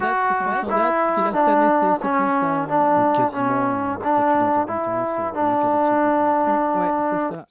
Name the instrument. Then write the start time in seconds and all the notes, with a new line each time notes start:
trombone
0.00 F#4
0.69 E4
1.33 D4
2.02 C#4
2.68 D4
3.32 C#4
4.03 D4
4.67 E4
5.34 D4